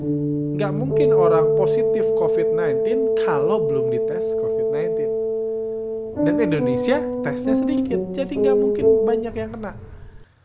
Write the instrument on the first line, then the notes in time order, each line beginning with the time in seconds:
tuba
0.00 D3
0.89 A3
6.16 D4
6.58 B3
7.44 C4
7.90 F#3
8.35 G#3
8.80 A3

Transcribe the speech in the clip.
Nggak mungkin orang positif COVID-19 kalau belum dites COVID-19. Dan Indonesia tesnya sedikit, jadi nggak mungkin banyak yang kena.